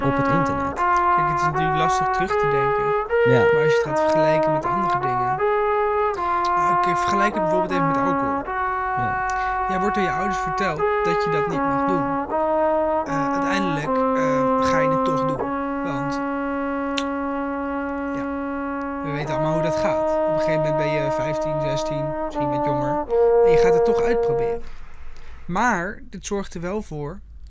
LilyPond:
\new Staff \with { instrumentName = "trombone" } { \time 4/4 \tempo 4 = 78 cis'4 f'4 fis'4 gis'4 | ais'4 dis'4 f'8 fis'8 gis'4 | f'4. dis'8 cis'4 fis'4~ | fis'2 gis'4 cis'4 |
dis'4 cis'4 c'2 | cis'1~ | cis'4 dis'2.~ | dis'4 d'4 ais2 | }